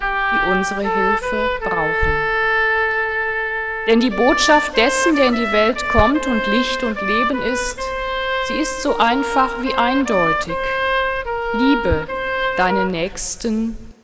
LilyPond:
\new Staff \with { instrumentName = "oboe" } { \time 4/4 \tempo 4 = 149 g'2 a'4 b'4 | a'1~ | a'2~ a'16 d''4. c''16~ | c''8. d''8 e''4 d''4 c''8.~ |
c''4~ c''16 d''4 b'4 c''8.~ | c''2 ais'2 | c''4 d''4 c''2 | ais'2 c''4. ais'8 | }